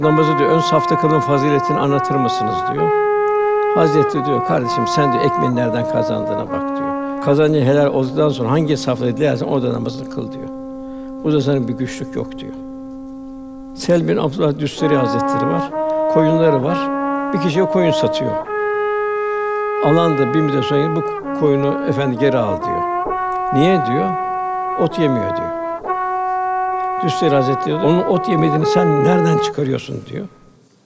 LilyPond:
\new Staff \with { instrumentName = "trombone" } { \time 4/4 \tempo 4 = 65 f'2 fis'4 gis'4~ | gis'8 fis'8 f'4 dis'4 cis'4 | c'1~ | c'1 |
cis'4 dis'4 cis'4 dis'4 | gis'2. cis'4 | dis'8 f'8 fis'2 e'4 | fis'2 e'8 fis'8 gis'4 | }